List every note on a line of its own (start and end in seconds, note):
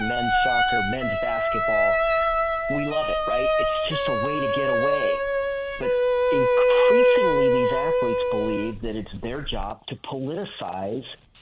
0.00 0.97 F#5
1.00 2.90 E5
2.90 3.87 D#5
3.90 5.81 C#5
5.81 8.71 B4